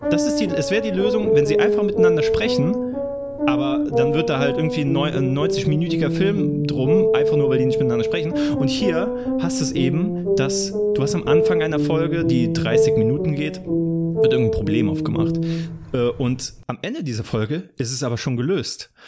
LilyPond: \new Staff \with { instrumentName = "tuba" } { \time 4/4 \tempo 4 = 123 d'4 cis'4 b8 a8 gis4 | a4 b4 cis'4 d'4 | ais4 b4 e8 fis8 g8 fis8 | e4 d4 a2~ |
a4 d'8 c'8 b4 c'4 | f4 g4 gis4 a4 | d4 e4 a4 fis4 | e4 a4 dis4 e4 | }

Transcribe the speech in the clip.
Das ist die, es wäre die Lösung, wenn sie einfach miteinander sprechen, aber dann wird da halt irgendwie ein 90-minütiger Film drum, einfach nur, weil die nicht miteinander sprechen. Und hier hast du es eben, dass Du hast am Anfang einer Folge, die 30 Minuten geht, wird irgendein Problem aufgemacht. Äh, und am Ende dieser Folge ist es aber schon gelöst.